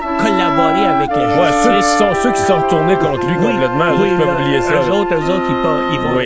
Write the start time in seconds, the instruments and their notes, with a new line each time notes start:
0.00 bassoon C#4, clarinet E4, oboe E5, flute A5
0.55 flute G5
1.07 bassoon D4, clarinet A4, oboe D5, flute F5
2.10 bassoon E4, clarinet G4, flute G5
2.61 oboe C5
3.13 clarinet F4, bassoon F4, flute A5
5.19 bassoon C4, oboe D#5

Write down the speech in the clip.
collaboré avec la justice. Ouais, ceux qui sont, ceux qui sont retournés contre lui Oui, complètement, eux oui, autres, ils peuvent oublier ça. Eux autres, eux autres, ils, pas- ils vont Oui.